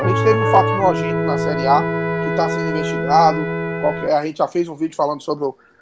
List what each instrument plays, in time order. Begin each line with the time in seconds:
0.00 tuba A2, trombone C#4, horn A4, trumpet C#5
0.43 trombone D4
0.79 tuba E3, trombone E4, horn G#4, trumpet B4